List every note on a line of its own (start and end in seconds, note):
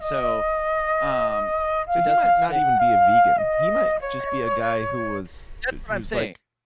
0.00 1.86 D#5
1.86 2.48 F5
2.49 2.79 F#5
2.79 3.37 F5
3.37 3.99 D#5
4.00 5.24 C#5